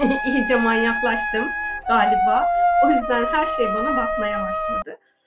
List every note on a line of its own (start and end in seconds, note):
0.00 1.81 G#5
1.83 2.40 F#5
2.40 3.00 F5
3.01 4.82 D#5